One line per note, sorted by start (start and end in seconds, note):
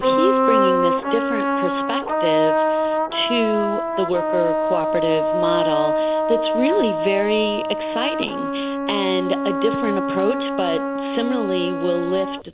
0.00 1.02 C4
1.02 2.05 C#4
2.08 3.09 D#4
3.09 4.13 E4
4.13 8.27 D#4
8.28 12.42 C#4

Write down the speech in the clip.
he's bringing this different perspective to the worker cooperative model that's really very exciting and a different approach, but similarly will lift